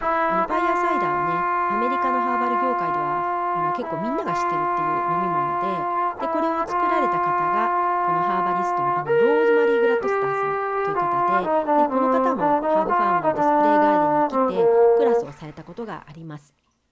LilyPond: \new Staff \with { instrumentName = "trombone" } { \time 4/4 \tempo 4 = 126 e'4 f'2.~ | f'1 | e'4 f'2.~ | f'4 e'4 f'2~ |
f'2. ais'4~ | ais'4 g'2 f'4 | dis'8 d'8 c'4 d'8 dis'8 f'8. dis'16 | d'2 c'8 ais4. | }